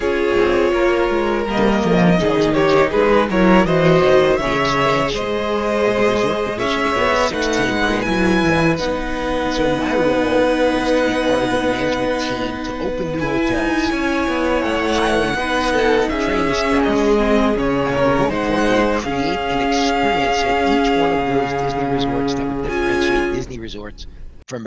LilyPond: <<
  \new Staff \with { instrumentName = "violin" } { \time 4/4 \tempo 4 = 82 cis''2 dis''4. cis''8 | b'8 cis''8 dis''4 e''4 dis''4~ | dis''4 e''4 fis''4 gis''4 | fis''1~ |
fis''2 gis''2 | fis''2 e''4 dis''4 | cis''4 fis''4 f''2~ | f''2. gis''4 | }
  \new Staff \with { instrumentName = "violin" } { \time 4/4 gis'4 ais'2 gis'8 g'8 | gis'8 ais'8 c''4 cis''4 c''4~ | c''4 cis''4 b'2~ | b'1~ |
b'2. cis''4~ | cis''4 b'8 a'8 gis'2~ | gis'8 ais'8 c''4 gis'2~ | gis'1 | }
  \new Staff \with { instrumentName = "viola" } { \time 4/4 f'2 ais4 dis'4~ | dis'8 e'8 fis'4 gis'2~ | gis'2 dis'4 e'4 | dis'1~ |
dis'2 e'2~ | e'4 dis'4. cis'4 c'8 | cis'4 dis'4 cis'2~ | cis'2. f'4 | }
  \new Staff \with { instrumentName = "cello" } { \time 4/4 cis'8 c'8 ais8 gis8 g8 f8 dis4 | gis8 fis8 e8 dis8 cis4 gis4~ | gis4 cis'8 b8 a8 gis8 fis8 e8 | b1~ |
b2 e'8 dis'8 cis'8 b8 | a4 b4 cis'4 gis4 | cis4 gis4 cis'2~ | cis'4 cis2 cis'4 | }
>>